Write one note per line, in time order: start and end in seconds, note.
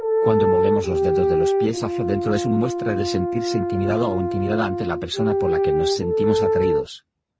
0.00 0.83 A4
0.83 1.69 G4
1.72 5.14 F4
5.14 5.99 G4
6.00 6.85 A4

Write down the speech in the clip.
Cuando movemos los dedos de los pies hacia adentro es una muestra de sentirse intimidado o intimidada ante la persona por la que nos sentimos atraídos.